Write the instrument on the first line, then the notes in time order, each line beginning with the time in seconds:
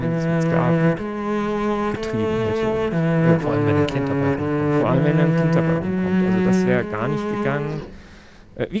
cello
0.00 E3
0.98 G#3
1.95 A3
2.92 E3
3.42 D3
3.89 C#3
4.38 D3
4.86 E3
5.82 F#3
6.80 G#3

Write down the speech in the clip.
wenn sie es mit Sklaven getrieben hätte. Äh, Vor allem, wenn ein Kind dabei rumkommt. Vor allem, wenn ein Kind dabei rumkommt. Also das wäre gar nicht gegangen. Äh, wie